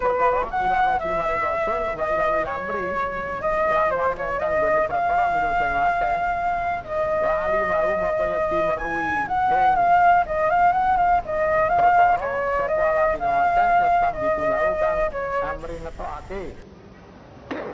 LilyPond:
\new Staff \with { instrumentName = "flute" } { \time 4/4 \tempo 4 = 123 b'4 fis''4 e''2 | dis''4 cis''2 dis''4 | c''8 cis''8 dis''4 f''2~ | f''2 dis''2~ |
dis''2 gis''4 fis''4 | f''4 dis''8 f''8 fis''8 f''8 dis''4 | f''4 cis''4 dis''4 f''4~ | f''4 dis''2 cis''4 | }